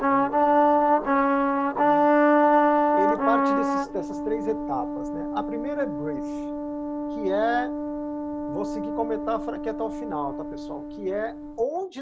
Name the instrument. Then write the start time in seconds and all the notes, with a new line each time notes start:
trombone
0.00 C#4
0.30 D4
1.04 C#4
1.77 D4
3.17 C#4
3.86 D4